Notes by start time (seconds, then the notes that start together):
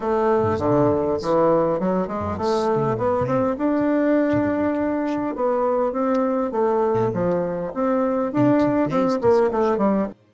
0.00 A3
0.58 D3
1.22 E3
1.79 F#3
2.07 G#3
2.37 A3
2.97 B3
3.26 C4
3.58 D4
5.35 B3
5.92 C4
6.51 A3
7.13 F3
7.74 C4
8.32 D4
8.89 C4
9.21 A#3
9.50 A3
9.77 G3